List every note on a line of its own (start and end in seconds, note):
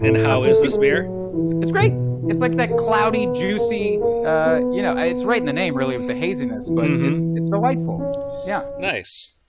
0.00 0.41 A2
0.43 0.65 A3
0.70 0.90 G#3
0.90 1.32 F#3
1.32 1.77 E3
1.79 2.23 B2
2.23 2.67 E3
2.69 3.10 A#3
3.10 3.55 B3
3.56 3.78 A#3
3.78 4.00 G#3
4.00 4.44 A#3
4.44 6.66 B3
6.66 7.98 E3
7.98 8.86 C#4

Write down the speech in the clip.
And how is this beer? It's great. It's like that cloudy, juicy. Uh, you know, it's right in the name, really, with the haziness, but Mhm. it's it's delightful. Yeah. Nice.